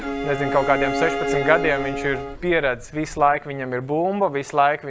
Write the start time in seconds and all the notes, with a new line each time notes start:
0.00 C#4 G#4 F5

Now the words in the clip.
nezinu, kaut kādiem 16 gadiem viņš ir pieredzējis, visu laiku viņam ir bumba, visu laiku